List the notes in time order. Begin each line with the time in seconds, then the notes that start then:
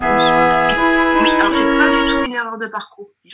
0.00 E3 B3 G#4 E5
0.75 E4 B4
1.13 D#4
1.50 C#4 A#4 C#5